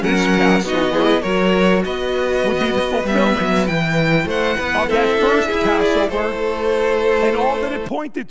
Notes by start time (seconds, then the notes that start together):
0.00 F#3 C#4 A#4 F#5
0.62 B3 D#4 F#4 D#5
0.92 E4 G#4
1.21 F#3 F#4 A#4 C#5
1.84 B3 B4 D#5
3.03 G3 B3 E5
3.40 F#3
3.67 E3 E4 G5
4.25 A3 C5 F#5
4.56 B3 B4
4.87 C4 A4 E5
5.17 D4
5.46 E4 G#4
5.79 D5
6.08 A3 A4 C5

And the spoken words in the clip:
this Passover would be the fulfillment of that first Passover and all that it pointed